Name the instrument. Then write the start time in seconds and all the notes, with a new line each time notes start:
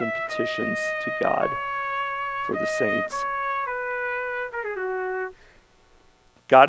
trumpet
0.00 E5
0.29 D#5
1.40 C#5
2.53 D#5
3.10 C#5
3.66 B4
4.52 A#4
4.63 G#4
4.76 F#4